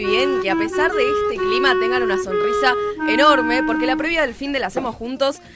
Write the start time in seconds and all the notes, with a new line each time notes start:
0.00 F#4
0.46 E4
0.69 F#4
0.89 G#4
1.34 F#4
2.27 G#4
2.96 D#4